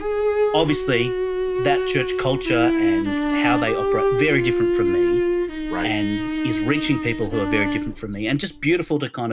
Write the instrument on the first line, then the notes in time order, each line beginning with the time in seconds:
viola
0.00 G#4
0.66 F#4
2.45 E4
3.05 D4
3.65 G4
4.27 F4
5.48 D#4
7.30 D4